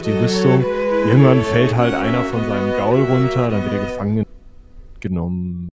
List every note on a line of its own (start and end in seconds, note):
0.00 0.63 F#3
0.00 0.87 F#4
0.00 0.61 A4
0.00 0.30 D#5
0.32 0.59 C#5
0.59 1.18 G#3
0.59 1.16 B4
0.59 1.19 B4
0.90 1.48 E4
1.16 1.75 A3
1.16 1.62 A4
1.16 1.74 C#5
1.52 1.74 D#4
1.62 1.75 G#4
1.74 2.33 A#3
1.74 2.32 C#4
1.74 4.06 F#4
1.74 2.03 F#5
2.03 2.32 E5
2.33 2.90 B3
2.33 2.91 B3
2.33 2.93 D#5
2.91 3.49 F#3
2.91 3.50 A#3
2.91 3.49 E5
3.49 4.07 B3
3.49 4.08 B3
3.49 4.06 D#5